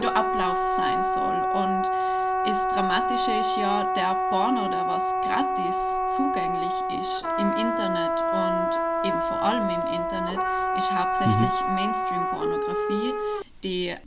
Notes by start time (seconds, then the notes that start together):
0.00 F#4
7.22 E4
10.35 F#4
12.39 G#4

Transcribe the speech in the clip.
der Ablauf sein soll. Und das Dramatische ist ja, der Porno, der was gratis zugänglich ist im Internet und eben vor allem im Internet, ist hauptsächlich mhm. Mainstream-Pornografie, die